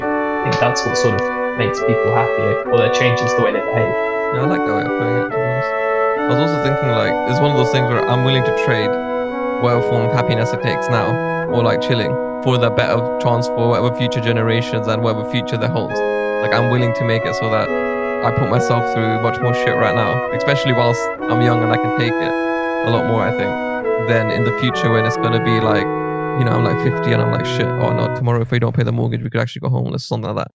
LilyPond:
<<
  \new Staff \with { instrumentName = "trumpet" } { \time 4/4 \tempo 4 = 68 d''2 e''4 d''4 | e''4 fis''4 e''4 fis''4~ | fis''4 gis''4 fis''2 | gis''4 fis''2.~ |
fis''2 gis''4 e''4~ | e''4 fis''4 dis''4 e''4 | fis''4 gis''4 fis''4 e''4 | d''8 cis''8 b'2. | }
  \new Staff \with { instrumentName = "horn" } { \time 4/4 a'4 b'4 cis''4 b'4 | a'4. b'8 cis''4 d''4~ | d''8 cis''8 b'2.~ | b'1~ |
b'2 c''4 cis''4~ | cis''2 b'4. ais'8 | b'1 | a'2 gis'4 fis'4 | }
  \new Staff \with { instrumentName = "trombone" } { \time 4/4 fis'4.~ fis'16 g'4~ g'16 fis'4 | e'4 fis'8 g'8 a'2 | d'4 e'4. cis'8 dis'4 | e'4 dis'2.~ |
dis'2. e'8 fis'8 | gis'4 fis'2 e'4 | fis'4 e'4. dis'8 e'4 | fis'2~ fis'8 e'4 dis'8 | }
  \new Staff \with { instrumentName = "tuba" } { \time 4/4 d'8 cis'8 b4 a4 b4 | cis'4 d'4 a4 d'8 cis'8 | b8 a8 g8 a8 b4 gis8 fis8~ | fis8 e8 b2.~ |
b2 gis4 cis'4 | b4 ais4 b4 cis'4 | dis'4 e'4 b4 a8 gis8 | fis8 e8 dis4 e4 b,4 | }
>>